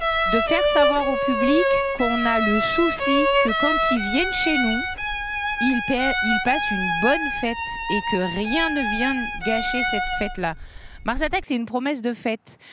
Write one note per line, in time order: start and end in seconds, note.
0.00 0.47 E5
0.47 0.96 D5
1.00 1.98 C#5
1.98 2.98 E5
2.98 3.48 C#5
3.48 3.96 E5
3.96 4.95 F#5
4.97 5.96 G#5
5.97 6.45 F#5
6.45 7.44 G#5
7.44 8.43 A#5
8.43 9.40 G#5
9.40 10.39 F#5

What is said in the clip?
de faire savoir au public qu'on a le souci que quand ils viennent chez nous, ils, pa- ils passent une bonne fête et que rien ne vient gâcher cette fête-là. Mars Attack, c'est une promesse de fête.